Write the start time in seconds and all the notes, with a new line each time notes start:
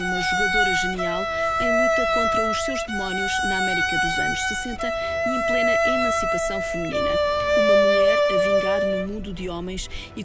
0.00 F#5
0.98 E5
2.87 F#5
4.78 E5
6.92 D5